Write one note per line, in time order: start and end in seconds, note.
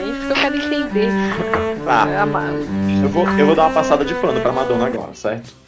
0.00 0.44 C#4
0.44 0.90 D4
0.90 1.33 G3
1.33 1.76 A3
1.76 2.67 D3
2.67 3.12 G2
3.12 3.56 G3
3.56 4.01 C4
4.03 4.25 B3
4.25 4.46 A3
4.46 4.92 B3